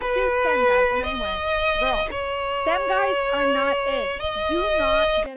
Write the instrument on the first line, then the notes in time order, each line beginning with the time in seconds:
violin
0.00 B4
1.03 D#5
2.11 C#5
4.19 D#5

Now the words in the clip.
two STEM guys, and I went, girl, STEM guys are not it. Do not get